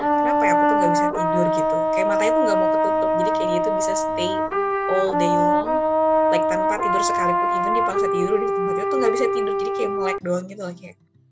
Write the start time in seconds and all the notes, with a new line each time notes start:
0.00 D4
1.15 D#4
4.51 G4
5.10 D4
5.64 D#4
6.79 F4
7.92 G4